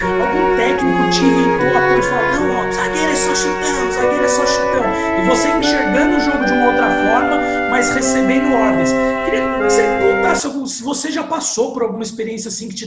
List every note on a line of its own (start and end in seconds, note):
0.00 0.81 F#3
0.00 0.79 F#4
0.00 0.77 A#4
0.00 4.00 C#5
0.77 1.58 F3
0.77 1.17 G#4
0.77 1.59 G#4
1.20 1.57 A#4
1.57 2.38 C#3
1.57 1.99 F#4
1.57 2.37 B4
1.99 2.39 F4
2.38 3.98 F#3
2.38 4.79 F#4
2.38 4.00 A#4
3.99 4.37 B3
3.99 4.80 B4
3.99 4.80 D5
4.37 5.57 C#4
4.80 5.61 E4
4.80 6.40 A4
4.80 5.60 E5
5.60 6.40 D4
5.60 7.98 D4
5.60 6.40 F#5
6.40 8.00 B3
6.40 9.59 G4
6.40 7.20 G5
7.20 8.00 F5
7.98 10.38 C4
7.98 9.57 C4
7.98 9.59 E5
9.57 9.97 G#3
9.57 9.99 G#4
9.57 10.39 F5
9.99 10.39 G3
9.99 10.39 A#4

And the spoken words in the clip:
algum técnico te irritou a ponto de falar: não, ó, zagueiro é só chutão, zagueiro é só chutão. E você enxergando o jogo de uma outra forma, mas recebendo ordens. Queria que você contasse algum, se você já passou por alguma experiência assim que te